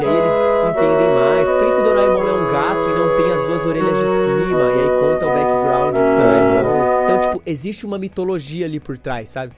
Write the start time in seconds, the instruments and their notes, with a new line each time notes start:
0.00 bassoon G#3, clarinet G#4, horn B4, flute E5
0.72 bassoon A#3, clarinet F#4, horn C#5
1.45 bassoon B3, flute D#5
1.82 horn B4
2.17 bassoon E3, clarinet G#4, flute C#5
3.76 bassoon F#3, clarinet F#4, horn A#4
4.48 bassoon B2, horn B4, flute D#5
5.20 clarinet B3, bassoon B3, horn F#4
5.92 bassoon A#3, clarinet C#4, flute E5
6.61 bassoon B3, clarinet B3, flute D#5